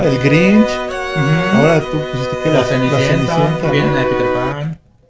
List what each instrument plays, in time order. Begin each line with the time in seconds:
0.00 cello B3, viola F#4, violin B4 D#5
0.87 cello A#3, violin C#5 F#5
1.79 cello B3, violin B4 D#5
3.62 viola D#4, violin F#4 B4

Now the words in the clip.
El Grinch. Ahora tú pusiste que la, la Cenicienta. vienen de Peter Pan.